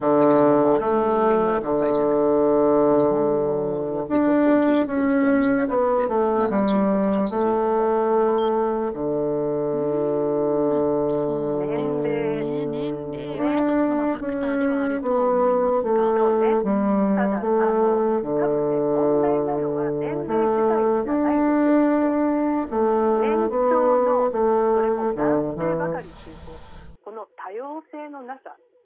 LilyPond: \new Staff \with { instrumentName = "bassoon" } { \time 4/4 \tempo 4 = 74 d4 a4 d2~ | d4 d'4 cis'4 b8 a8 | g4 a2 d4~ | d1~ |
d8 d'4 cis'4 b4 a8~ | a8 g4 a4 d4.~ | d4 a4 d'2 | a4 b4 a4 d8 e8 | }